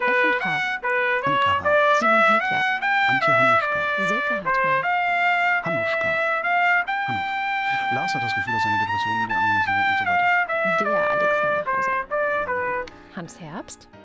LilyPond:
\new Staff \with { instrumentName = "trumpet" } { \time 4/4 \tempo 4 = 149 b'4 fis''4 b'4 cis''4 | d''4 e''4 fis''4 g''4 | e''4 d''2 c''4 | f''2 e''2 |
f''4 g''2.~ | g''4 a''4 ais''4 a''4 | g''4 f''4 e''4 d''4~ | d''4 c''4 d''4 b'4 | }